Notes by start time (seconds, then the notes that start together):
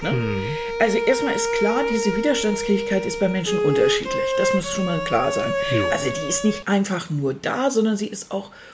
0.00 A#4
3.44 G#4
4.04 C5
4.62 C#5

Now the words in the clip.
Ne? Mhm. Also erstmal ist klar, diese Widerstandsfähigkeit ist bei Menschen unterschiedlich. Das muss schon mal klar sein. Jo. Also die ist nicht einfach nur da, sondern sie ist auch